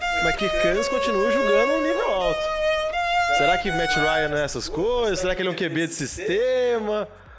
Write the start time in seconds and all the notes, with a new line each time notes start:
0.00 F5
0.37 D#5
0.74 C#5
2.20 D#5
2.92 F5
3.64 F#5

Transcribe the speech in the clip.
mas Kirk Cousins continua jogando um nível alto. Será que Matt Ryan é essas coisas? Será que ele é um QB de sistema?